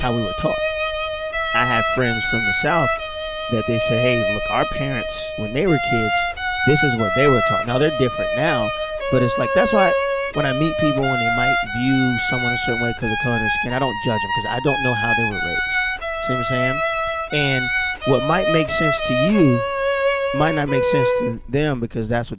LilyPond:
\new Staff \with { instrumentName = "violin" } { \time 4/4 \tempo 4 = 90 dis''2 e''4 fis''4 | e''8 dis''2.~ dis''8~ | dis''8 f''4 fis''4 e''4 dis''8~ | dis''4. cis''2 dis''8~ |
dis''8 f''4 fis''2 gis''8~ | gis''8 ais''4. gis''4 fis''4 | e''2 fis''4 dis''4 | e''8 dis''8 cis''2 b'4 | }